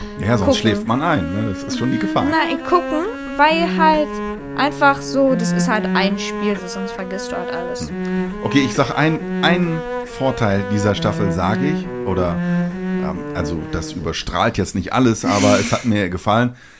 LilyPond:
\new Staff \with { instrumentName = "cello" } { \time 4/4 \tempo 4 = 137 gis2 cis'2 | dis'4 e'4 c'4 cis'4 | fis4 gis4 cis2 | f4 fis4 gis4 ais4 |
b2 fis4 gis4 | ais4 fis4 b4 ais4 | b4 e4 fis4 b,4 | f4 fis4 d4 dis4 | }